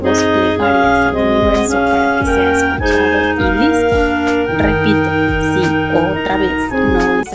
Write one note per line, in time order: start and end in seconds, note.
0.00 0.56 C4
0.00 0.58 D#4
0.00 2.23 G#4
0.00 0.59 D#5
0.58 1.12 C#4
0.58 1.13 C#4
0.58 1.13 F5
1.12 1.66 G#3
1.12 1.68 C4
1.12 1.68 D#5
1.66 2.77 C#4
1.66 2.24 C#4
1.66 2.25 F5
2.23 2.81 A#3
2.23 2.79 A#4
2.23 2.79 G5
2.78 3.36 G#3
2.78 3.89 D#4
2.78 3.35 C5
2.78 3.34 G#5
3.36 4.48 A#3
3.36 6.69 A#4
3.36 4.45 F5
3.92 4.48 D4
4.45 6.14 D#3
4.45 7.23 D#4
4.45 6.12 G5
6.14 6.70 D#4
6.14 6.69 A#5
6.69 7.23 C4
6.69 7.23 G#4
6.69 7.23 G#5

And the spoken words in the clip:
dos plegarias al universo para que sea escuchado y listo. Repito, sí, otra vez, no es